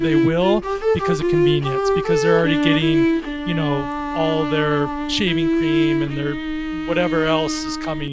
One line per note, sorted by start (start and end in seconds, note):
0.00 0.41 E4
0.42 0.62 F4
0.62 0.81 G4
0.81 0.99 A4
0.99 1.19 G4
1.21 1.61 F4
1.63 2.04 G4
2.04 2.43 A4
2.43 2.80 D4
2.80 3.21 E4
3.25 5.26 D4
5.26 6.07 E4
6.09 8.08 D#4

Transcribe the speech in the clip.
they will because of convenience because they're already getting, you know, all their shaving cream and their whatever else is coming,